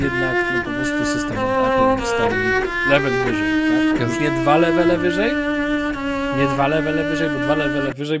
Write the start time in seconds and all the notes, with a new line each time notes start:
0.02 F4
0.65 D4
1.35 C4
1.98 A#3
2.30 F#4
2.64 F4
2.95 G4
3.29 D#4
3.98 E4
4.95 D4
5.93 C#4
6.58 D4